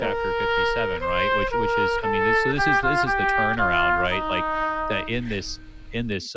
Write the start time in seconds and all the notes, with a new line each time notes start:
0.00 A#4
1.00 C5
1.51 A#4
2.02 A4
2.57 G4
2.82 F4
3.06 G4
3.57 F4
4.09 D#4